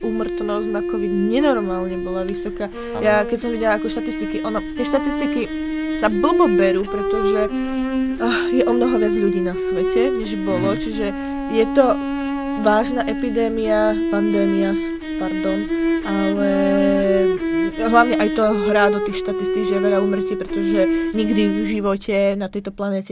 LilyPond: \new Staff \with { instrumentName = "viola" } { \time 4/4 \tempo 4 = 88 f'1 | ais4 dis'2 d'4 | dis'4 f'4 g'4 c'4 | f'2 fis'4 dis'4 |
cis'1 | e'2 dis'4 e'8 dis'8 | cis'4 fis'8 e'8 dis'4 gis'4 | fis'2 e'4 dis'4 | }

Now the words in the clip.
umrtnosť na COVID nenormálne bola vysoká. Ano. Ja keď som videla ako štatistiky, ono, tie štatistiky sa blbo berú, pretože uh, je o mnoho viac ľudí na svete, než bolo, mm-hmm. čiže je to vážna epidémia, pandémia, pardon, ale hlavne aj to hrá do tých štatistík, že je veľa umrtí, pretože nikdy v živote na tejto planéte